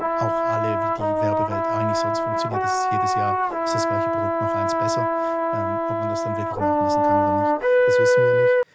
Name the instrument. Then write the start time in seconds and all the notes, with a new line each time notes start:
trombone
0.00 E4
0.99 D#4
1.50 E4
2.53 F#4
3.51 E4
6.59 D4
7.61 B4